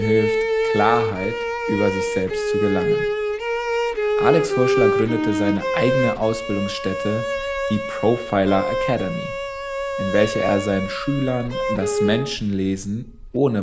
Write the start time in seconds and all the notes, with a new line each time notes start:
0.00 A4
1.14 A#4
2.29 G#4
3.39 A#4
3.95 G#4
4.49 G4
5.06 D#4
5.59 C5
6.22 C#5
8.46 C5
8.96 C#5
11.50 C5
11.79 G#4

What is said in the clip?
hilft, Klarheit über sich selbst zu gelangen. Alex Hurschler gründete seine eigene Ausbildungsstätte, die Profiler Academy in welcher er seinen Schülern das Menschenlesen ohne